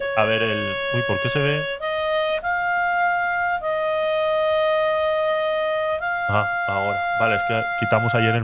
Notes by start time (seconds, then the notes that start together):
0.00 C#5
1.80 D#5
2.42 F5
3.60 D#5
5.99 F5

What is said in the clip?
a ver el. Uy, ¿por qué se ve? Ah, ahora. Vale, es que quitamos ayer el